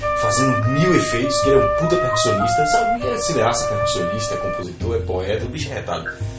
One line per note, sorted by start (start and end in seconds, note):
0.01 0.61 D5
0.61 1.21 D#5
1.21 1.81 D5
1.81 2.37 D#5
2.37 2.97 F5
2.99 4.63 D5